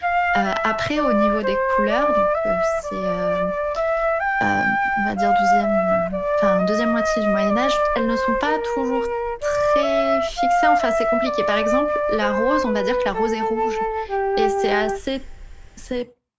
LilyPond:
\new Staff \with { instrumentName = "flute" } { \time 4/4 \tempo 4 = 128 f''4 e''4 d''4 c''4 | d''4 e''4 d''2 | e''4 g''2 f''4 | e''4 d''4 dis''2 |
d''4 c''4 ais'2 | d''4 e''4 f''4 e''4 | d''2 c''4 b'4 | a'2 g'2 | }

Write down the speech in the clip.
après, au niveau des couleurs, donc c'est on va dire 12e, enfin deuxième moitié du Moyen Âge, elles ne sont pas toujours très fixées. Enfin, c'est compliqué. Par exemple, la rose, on va dire que la rose est rouge, et c'est assez, c'est